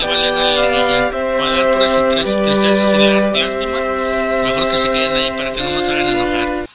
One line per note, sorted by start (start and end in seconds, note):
0.00 1.11 B3
0.00 5.58 G4
0.00 1.12 D5
0.00 0.55 G5
0.55 1.11 F5
1.12 2.23 C4
1.12 2.23 C5
1.12 2.23 E5
2.23 3.33 G3
2.23 3.34 B4
2.23 3.34 D5
3.33 5.55 C4
3.33 6.12 C5
3.33 5.56 E5
5.56 6.66 D4
5.56 6.66 F4
5.56 6.66 F5
6.12 6.66 B4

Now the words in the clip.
va León a la liguilla. Para dar puras tristezas y lástimas, mejor que se queden ahí para que no nos hagan enojar.